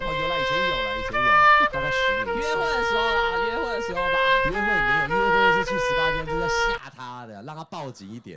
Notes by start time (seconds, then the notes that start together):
0.00 C5
1.12 D5
1.72 C5
2.26 A#4
3.95 C5
4.53 G#4
5.09 A#4
5.66 B4
6.27 A#4